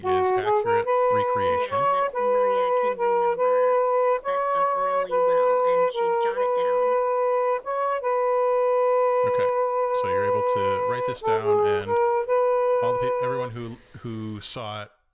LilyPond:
\new Staff \with { instrumentName = "saxophone" } { \time 4/4 \tempo 4 = 142 fis'4 gis'8 ais'8 b'2 | cis''4 b'2 ais'4 | b'2 cis''2 | b'2 ais'4 b'4~ |
b'2 cis''4 b'4~ | b'1~ | b'2~ b'8 a'8 gis'4 | ais'4 b'2. | }